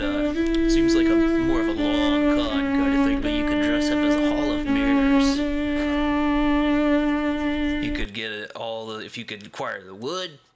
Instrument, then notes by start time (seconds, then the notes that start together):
viola
0.00 D4
0.34 E4
1.77 D4
2.50 C#4
3.22 D4
4.65 C#4
5.36 D4